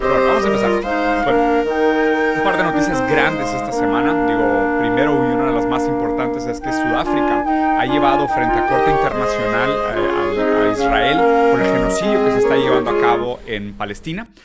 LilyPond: <<
  \new Staff \with { instrumentName = "flute" } { \time 4/4 \tempo 4 = 145 dis''2 f''2 | g''1 | f''1~ | f''1 |
g''4 gis''4 g''4 gis''4 | g''2 dis''2 | cis''4 dis''4 f''2 | dis''2 cis''2 | }
  \new Staff \with { instrumentName = "viola" } { \time 4/4 c''4 ais'4 c''4 ais'4~ | ais'2. c''4~ | c''4 ais'2.~ | ais'1~ |
ais'1~ | ais'4 dis''8 cis''8 c''2 | gis'2. ais'4~ | ais'4 gis'4. g'8 gis'4 | }
  \new Staff \with { instrumentName = "clarinet" } { \time 4/4 g'4. f'8 dis'4 d'4 | dis'1~ | dis'4 d'2.~ | d'1 |
dis'4 f'4 dis'4 f'4 | dis'8 f'8 g'4 gis'2 | f'4 dis'4 cis'2~ | cis'4 c'4 cis'8 dis'8 f'4 | }
  \new Staff \with { instrumentName = "bassoon" } { \time 4/4 c'4 g4 gis4 ais4 | dis2 dis'8 d'8 c'8 ais8 | gis4 ais2.~ | ais1 |
dis'4 d'4 dis'4 d'4 | dis'4 dis4 gis2 | cis4 c'4 cis'4 ais4 | fis4 gis4 ais4 gis4 | }
>>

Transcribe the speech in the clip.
Pero bueno, vamos a empezar. Bueno, un par de noticias grandes esta semana. Digo, primero y una de las más importantes es que Sudáfrica ha llevado frente a Corte Internacional eh, a Israel por el genocidio que se está llevando a cabo en Palestina.